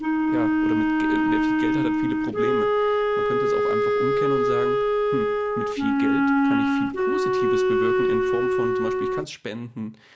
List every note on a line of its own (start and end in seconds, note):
0.00 2.31 D#4
2.32 5.76 G#4
5.76 6.92 C#4
6.93 9.24 F#4